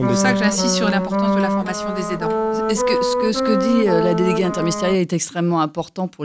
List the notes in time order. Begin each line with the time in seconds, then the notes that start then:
0.01 G3
0.56 F#3
1.09 G3
1.64 G#3
2.19 A3
2.75 B3
3.33 C4
3.85 A3
4.41 G#3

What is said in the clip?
C'est pour ça que j'insiste sur l'importance de la formation des aidants. Est-ce que ce, que ce que dit euh, la déléguée interministérielle est extrêmement important pour